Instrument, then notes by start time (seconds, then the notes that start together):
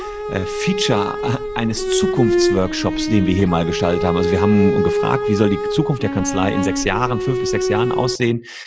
viola
0.00 G#4
1.76 F#4
2.15 F4
2.63 D#4
3.46 G#4
6.00 C#4
6.88 F#4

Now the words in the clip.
äh, Feature eines Zukunftsworkshops, den wir hier mal gestaltet haben. Also wir haben gefragt, wie soll die Zukunft der Kanzlei in sechs Jahren, fünf bis sechs Jahren aussehen,